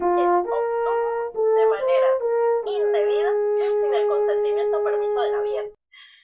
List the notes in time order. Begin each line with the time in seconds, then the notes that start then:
0.00 F4
0.45 A#4
1.35 A4
1.79 C5
2.20 A#4
2.63 G#4